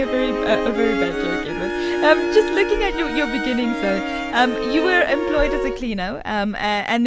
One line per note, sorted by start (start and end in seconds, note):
0.00 0.74 C4
0.00 0.72 D#4
0.00 1.46 G#4
0.00 0.75 D#5
0.73 1.09 C#4
0.73 1.43 C#4
0.73 1.10 F5
1.10 1.47 D#4
1.10 1.46 F#5
1.43 2.88 D4
1.43 2.88 F4
1.43 4.36 A#4
1.43 2.91 G#5
2.88 5.05 D#4
2.88 3.60 D#4
2.88 3.62 F#5
3.60 4.32 C#4
3.60 4.34 F5
4.34 5.06 C4
4.34 5.06 A4
4.34 5.06 D#5
5.06 5.78 A#3
5.06 5.43 F4
5.06 5.79 A#4
5.06 5.80 C#5
5.44 5.80 F#4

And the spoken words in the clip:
a very uh, a very bad joke, Edward. Um, just looking at your your beginnings, though. Um, you were employed as a cleaner, um, uh, and